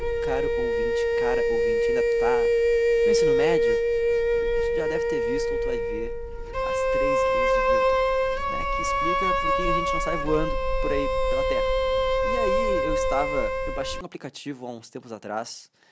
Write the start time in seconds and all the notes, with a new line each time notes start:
0.00 A#4
6.53 C5
8.37 C#5
10.25 C5